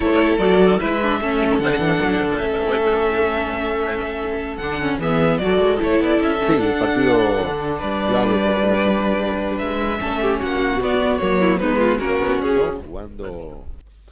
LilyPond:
<<
  \new Staff \with { instrumentName = "violin" } { \time 4/4 \tempo 4 = 150 cis''4 d''4 e''2 | fis''2 e''2~ | e''2.~ e''8 fis''8~ | fis''8 e''4 d''4 cis''8 d''8 e''8~ |
e''8 fis''2. d''8~ | d''1 | e''2 fis''4 d''4 | cis''4 b'4 ais'4 gis'4 | }
  \new Staff \with { instrumentName = "violin" } { \time 4/4 a'2 b'4 a'4~ | a'1~ | a'1~ | a'8 gis'4 a'2~ a'8~ |
a'2.~ a'8 b'8~ | b'1~ | b'4 a'8 g'8 fis'2~ | fis'8 e'8 dis'8 f'8 fis'2 | }
  \new Staff \with { instrumentName = "viola" } { \time 4/4 e'4 fis'4 e'8 d'8 cis'4 | d'2 cis'2~ | cis'2.~ cis'8 d'8 | cis'8 b4 fis'4 e'4. |
cis'8 d'2.~ d'8~ | d'1~ | d'4 cis'2 b4 | ais4 b4 cis'2 | }
  \new Staff \with { instrumentName = "cello" } { \time 4/4 a4 fis4 gis4 a4 | d8 e8 fis8 d8 a2~ | a2.~ a8 d8~ | d8 e4 fis8 gis8 a8 b8 cis'8 |
a8 d'2 d4 g8~ | g1 | gis4 a4 ais4 b4 | fis4 gis4 ais8 b8 cis'4 | }
>>